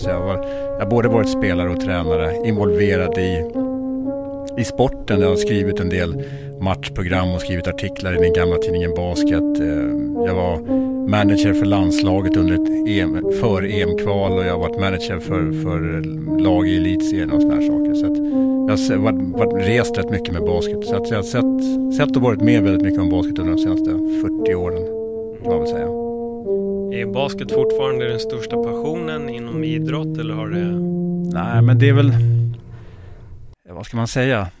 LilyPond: \new Staff \with { instrumentName = "tuba" } { \time 4/4 \tempo 4 = 59 cis'4 c'4 ais8 gis8 ais8 c'8 | cis'4 gis4 cis4 cis'4 | a4 d'4 ais8 c'8 d'4 | dis'4 g8 gis8 ais4 dis4 |
dis'4 d'4 c'4 ais4 | gis8 ais8 c'4 d'4 dis'4 | a4 ais4 g4 a4 | ais4 dis4 f4 ais,4 | }